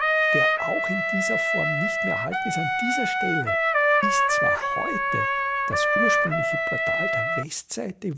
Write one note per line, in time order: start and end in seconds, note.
0.00 0.57 D#5
0.58 2.29 E5
2.31 3.45 F#5
3.46 3.74 E5
3.74 4.01 D5
4.01 4.28 C#5
4.28 4.56 D5
4.61 5.71 C#5
5.71 6.28 D5
6.30 7.43 E5